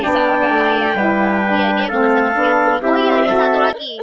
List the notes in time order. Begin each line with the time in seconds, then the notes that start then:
0.00 B3 D4 D5 G5
0.48 A3
0.94 G3 E4 B4
1.45 D4
1.88 A3 C4 A4 F5
2.32 B3 D4
2.79 C4 E4 G4 E5
3.26 F#4 A4